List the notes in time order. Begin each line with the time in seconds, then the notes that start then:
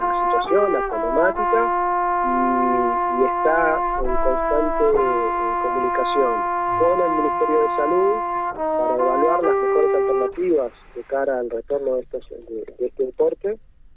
0.00 F4
0.46 G4
0.90 E4
1.35 F4
4.05 E4
4.96 F4
8.54 D#4
8.98 F4
9.42 G4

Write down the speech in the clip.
situación, la problemática y, y está en constante eh, comunicación con el Ministerio de Salud para evaluar las mejores alternativas de cara al retorno de, estos, de, de este deporte